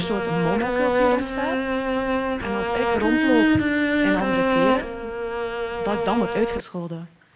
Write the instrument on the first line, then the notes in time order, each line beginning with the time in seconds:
cello
0.00 A#3
0.61 B3
1.19 C4
2.40 A#3
3.01 D#4
3.59 D4
4.20 C4
4.80 A#3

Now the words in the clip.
soort monocultuur ontstaat. En als ik rondloop in andere kleren, dat ik dan word uitgescholden.